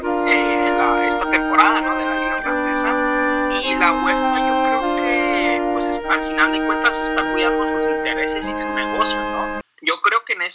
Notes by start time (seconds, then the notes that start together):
0.00 D4 F4 A#4 F5
1.21 D#4 G5
1.81 C5
2.43 B3 D4 D5
3.62 C4 D#4 C5 G#5
4.22 G5
4.79 D4 F4 F5
5.43 A#4
6.02 D#4 G5
7.23 D#3
8.39 G#3 C5 G#5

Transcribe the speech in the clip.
eh, la, esta temporada ¿no? de la liga francesa y la UEFA yo creo que pues al final de cuentas está cuidando sus intereses y su negocio, ¿no? Yo creo que